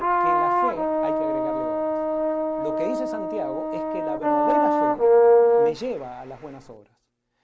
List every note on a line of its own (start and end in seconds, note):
0.00 0.75 F4
0.75 4.21 D#4
4.21 4.97 D4
4.97 5.74 A#3